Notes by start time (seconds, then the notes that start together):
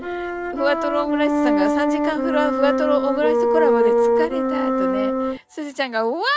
0.00 F4
0.55 E4
1.06 D4
2.14 C4
3.21 A#3
4.28 C4